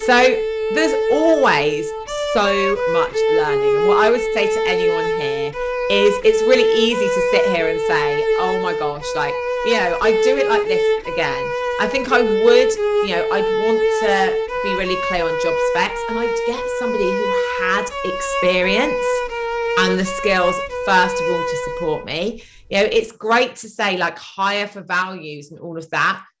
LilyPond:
\new Staff \with { instrumentName = "violin" } { \time 4/4 \tempo 4 = 87 a'2. d''8 cis''8 | b'8 a'8 gis'4 a'2 | b'4 a'4 b'4 a'4~ | a'4 b'4. a'8 gis'8 a'8 |
b'4. a'4 gis'8 a'4~ | a'4 b'8 cis''8 b'4 ais'4 | b'2 cis''4 b'4 | ais'4 cis''4 b'2 | }